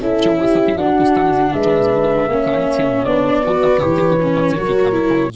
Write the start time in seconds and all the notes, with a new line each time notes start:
0.00 C#4 E4 A4 E5
0.39 G4
0.75 D4 F#4 F#5
1.53 G#3 B4 E5
2.27 A#3 C#4 C#5
3.04 B3 D4 D5
3.44 F#4 B4
3.79 E3 G4 C#5
4.21 C#4
4.53 F#3 F#4 A#4
4.92 E4